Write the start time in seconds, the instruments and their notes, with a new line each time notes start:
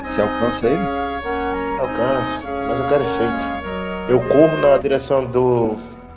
0.00 bassoon C4, clarinet D#4, oboe D#5, flute G#5
0.60 bassoon C#4, clarinet G#4, oboe C#5, flute F5
1.21 bassoon A#3, clarinet C#4, flute F#5
1.52 flute A#5
1.80 bassoon C4, clarinet D#4, oboe D#5, flute G#5
2.39 bassoon C#4, clarinet G#4, oboe C#5, flute F5
3.00 bassoon A#3, clarinet C#4, flute F#5
3.31 bassoon G#3, flute F5
3.60 bassoon F#3, clarinet A#4, flute D#5
4.20 bassoon G#3, clarinet G#4, oboe C5
4.51 clarinet F#4